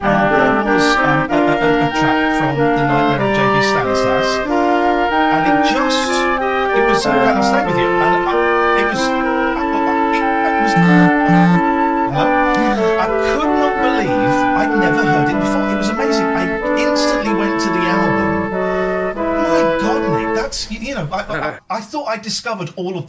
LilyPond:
<<
  \new Staff \with { instrumentName = "flute" } { \time 4/4 \tempo 4 = 94 g'4 d''4 f''4 g''4 | f''4 ais''4 dis''4 f''4 | g''4 gis''4 g''4 f''4 | a''4 g''2 a''4 |
g''4 fis''8 g''8 a''4 g''8 fis''8 | e''4 fis''4 g''4 fis''4 | e''2 d''4 cis''4~ | cis''4 dis''4 e''4 cis''4 | }
  \new Staff \with { instrumentName = "oboe" } { \time 4/4 d'4 g'4 ais'2~ | ais'8 c''8 d''4 c''4 ais'4~ | ais'4 c''8 d''8 dis''8 d''8 c''8 ais'8 | a'4 d''4 c''8 ais'8 a'4~ |
a'2. d''4 | cis''8 b'8 a'4 b'4 fis'4 | b'4 a'4. gis'8 a'4~ | a'2 b'4. a'8 | }
  \new Staff \with { instrumentName = "clarinet" } { \time 4/4 ais8 c'8 d'8 dis'8 f'8 d'8 dis'4 | d'4 g'2 f'4 | dis'4. f'8 g'4 c'4 | f'2 e'2~ |
e'4 d'4 e'4 d'4 | a'8 g'8 fis'8 e'8 d'2~ | d'4 cis'4 d'4 e'4~ | e'4 fis'4 e'2 | }
  \new Staff \with { instrumentName = "bassoon" } { \time 4/4 g8 a8 ais8 c'8 d'8 ais8 dis'4 | ais8 a8 g4 c'4 d'4 | dis'8 d'8 c'4. ais8 a8 g8 | f4 ais4 c'4 cis'4~ |
cis'4 d'4 cis'4 b4 | a4 d'8 cis'8 b4 a4 | g4 a4 b4 a4 | g4 fis4 gis8 e8 a4 | }
>>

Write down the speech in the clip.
And Yeah. there was um, a, a, a track from The Nightmare of J.B. Stanislas, and it just it was Oh, yeah. Can I Stay with You, and I, it was uh, well, uh, it, it was. Hello? I could not believe I'd never heard it before. It was amazing. I instantly went to the album. My God, Nick, that's, you- you know, I, I, I thought I discovered all of